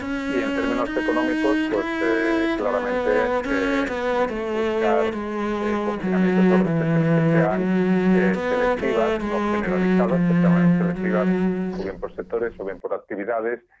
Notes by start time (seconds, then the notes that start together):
0.00 C#4
0.86 D#4
1.74 E4
2.58 B3
3.44 C#4
3.87 B3
4.29 A3
5.12 G#3
6.02 F#3
6.65 E3
7.50 F#3
8.34 B3
8.79 A3
9.20 G#3
9.65 F#3
10.10 F3
10.94 F#3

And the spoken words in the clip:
y en términos económicos, pues eh, claramente eh, mm, buscar eh, confinamientos o restricciones que sean selectivas, no generalizadas, que sean selectivas o bien por sectores, o bien por actividades,